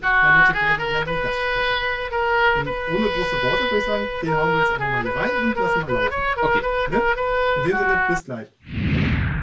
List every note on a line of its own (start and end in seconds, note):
0.02 0.53 F#4
0.53 0.78 G#4
0.78 1.05 A#4
1.06 2.11 B4
2.11 2.64 A#4
2.65 4.24 B4
4.26 4.79 A#4
4.79 5.04 G#4
5.04 5.55 B4
5.55 5.82 A#4
5.88 6.10 B4
6.10 6.36 C#5
6.36 6.62 A#4
6.62 6.88 B4
6.91 7.15 A#4
7.15 7.68 B4
7.71 8.20 F#4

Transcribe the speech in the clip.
Bei, bei Nerdtech Radio, wir haben einen Gastsprecher. Und ohne große Worte würde ich sagen, den hauen wir jetzt einfach mal hier rein und lassen mal laufen. Okay. Ne? In dem Sinne, bis gleich.